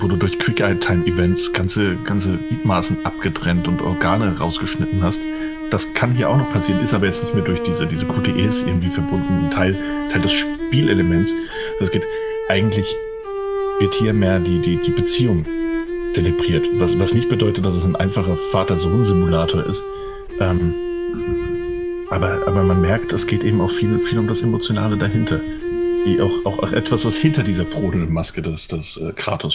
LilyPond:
\new Staff \with { instrumentName = "viola" } { \time 4/4 \tempo 4 = 68 f'2 dis'2 | d'4 dis'2 d'4 | ais4 b4 cis'4 d'4 | e'4 a'2 g'4 |
f'4. e'8 f'2 | g'2. f'4~ | f'4 g'4 f'2 | dis'4 f'4 dis'2 | }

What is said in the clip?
wo du durch Quick-Time-Events ganze, ganze Gliedmaßen abgetrennt und Organe rausgeschnitten hast. Das kann hier auch noch passieren, ist aber jetzt nicht mehr durch diese, diese QTEs irgendwie verbunden, Teil, Teil des Spielelements. Das geht eigentlich, wird hier mehr die, die, die Beziehung zelebriert. Was, was nicht bedeutet, dass es ein einfacher Vater-Sohn-Simulator ist. Ähm, aber, aber man merkt, es geht eben auch viel, viel um das Emotionale dahinter. Die auch, auch, auch etwas, was hinter dieser Brodelmaske des, des äh, Kratos